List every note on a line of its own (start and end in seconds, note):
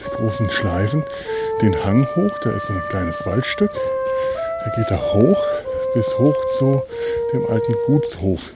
0.01 1.25 C#5
1.25 1.87 A4
1.87 3.74 D5
3.74 4.35 C5
4.35 4.97 E5
4.99 5.62 D5
5.64 6.89 C5
6.89 8.14 A#4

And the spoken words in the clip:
großen Schleifen den Hang hoch. Da ist ein kleines Waldstück. Da geht er hoch bis hoch zu dem alten Gutshof,